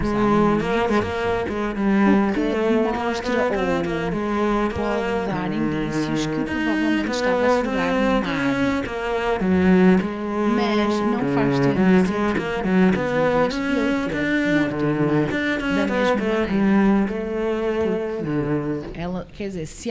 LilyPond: \new Staff \with { instrumentName = "cello" } { \time 4/4 \tempo 4 = 102 gis4 ais8 gis16 ais8. gis8 g4 | a4 ais8 b8 c'8 ais8 gis4 | ais4 dis2 dis'4 | b4 c'4 cis'4 ais4 |
fis4 gis2 cis4 | fis8 gis8 ais8 fis8 b4 cis'4 | d'4 d4 d'8 cis'8 b8 a8 | g4 a2 d4 | }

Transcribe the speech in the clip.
usada, não é? Sim, sim. O que mostra ou pode dar indícios que provavelmente estava a segurar numa arma. Mas não faz sentido, mais uma vez, ele ter morto a irmã da mesma maneira. Porque ela, quer dizer, se